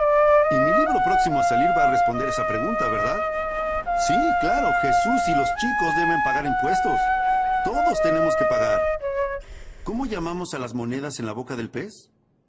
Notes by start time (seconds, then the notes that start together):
0.00 D5
0.42 D#5
0.86 F#5
1.29 F5
2.12 D#5
3.85 F5
5.55 G#5
6.42 F#5
7.72 F5
7.92 D#5
9.00 C#5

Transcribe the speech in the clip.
Y mi libro próximo a salir va a responder esa pregunta, ¿verdad? Sí, claro, Jesús y los chicos deben pagar impuestos. Todos tenemos que pagar. ¿Cómo llamamos a las monedas en la boca del pez?